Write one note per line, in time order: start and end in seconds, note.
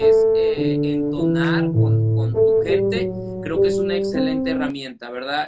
0.00 0.57 A3
0.57 1.16 D3
1.17 1.74 E3
1.74 2.32 A2
2.34 2.64 A3
2.67 2.93 G3
2.93 3.52 F#3
3.55 4.13 G3
4.13 4.70 C4